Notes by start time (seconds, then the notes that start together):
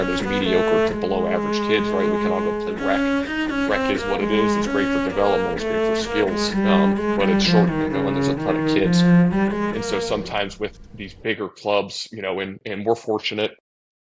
0.00 C#4
0.24 B3
0.44 A3
0.91 G#3
2.79 C#4
3.26 D#4
3.49 C#4
3.71 C4
3.97 A#3
4.19 G#3
4.66 C#4
5.10 A#3
5.59 A3
6.04 A#3
6.29 G#3
6.52 G3
6.97 G#3
7.22 G3
7.46 F3
7.68 D#3
7.90 C#3
8.36 D#3
8.85 F3
9.31 G3
9.51 G#3
9.74 A#3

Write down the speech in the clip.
of those mediocre to below average kids, right? We can all go play rec. Rec is what it is. It's great for development. It's great for skills, um, but it's short, you know, and there's a ton of kids. And so sometimes with these bigger clubs, you know, and, and we're fortunate,